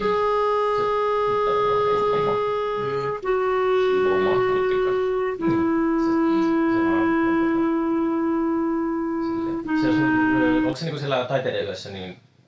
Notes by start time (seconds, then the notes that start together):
0.00 G#4
3.22 F#4
5.38 E4
9.64 D#4